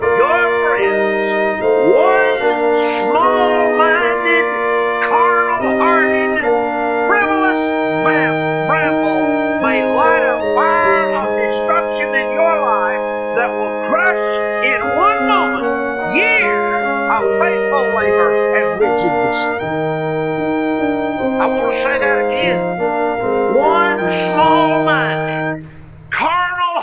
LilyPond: <<
  \new Staff \with { instrumentName = "trumpet" } { \time 4/4 \tempo 4 = 75 d''4 dis''4 f''2 | dis''4 d''2 dis''4 | f''4 g''2. | gis''4 ais''4 gis''2~ |
gis''4. dis''4 f''4 fis''8~ | fis''8 f''4 dis''2 f''8~ | f''8 g''2. f''8~ | f''2 g''2 | }
  \new Staff \with { instrumentName = "horn" } { \time 4/4 ais'2 c''4 ais'4 | gis'4 ais'2 g'4 | ais'1 | c''4 cis''4 c''2~ |
c''2~ c''8 cis''4.~ | cis''2~ cis''8 c''4 ais'8~ | ais'2~ ais'8 c''4.~ | c''8 ais'2.~ ais'8 | }
  \new Staff \with { instrumentName = "trombone" } { \time 4/4 f'4 dis'2 d'4 | dis'4 f'2 dis'4 | d'4 dis'2.~ | dis'1~ |
dis'4. gis'2 cis'8 | dis'8 f'8 cis'8 ais'4 gis'4 d'8~ | d'8 dis'2.~ dis'8~ | dis'8 d'8 c'8 d'8 dis'2 | }
  \new Staff \with { instrumentName = "tuba" } { \time 4/4 ais4 g4 a4 ais4 | b4 ais2 c'4 | ais4 dis'4 dis4 dis'8 d'8 | c'8 ais8 gis8 g8 gis2~ |
gis2~ gis8 cis'8 c'8 ais8~ | ais8 gis4 g4 gis4 ais8~ | ais8 dis4 dis'8 d'8 c'8 ais8 gis8 | f8 ais8 gis8 g8 f8 dis4. | }
>>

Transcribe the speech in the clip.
your friends. One small-minded, carnal-hearted, frivolous vamp, bramble may light a fire of destruction in your life that will crush in one moment years of faithful labor and rigid discipline. I want to say that again. One small minded, carnal